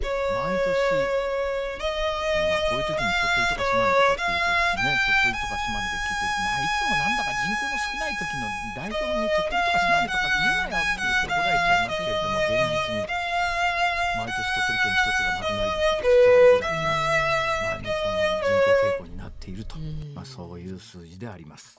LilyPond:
\new Staff \with { instrumentName = "violin" } { \time 4/4 \tempo 4 = 101 cis''2. dis''4~ | dis''4 f''4 cis''4 f''4 | g''4 gis''2.~ | gis''2. dis''4 |
f''4 fis''4 gis''8 fis''8 f''4 | dis''2 f''2 | fis''2 dis''4 b'4 | e''2 dis''4 cis''4 | }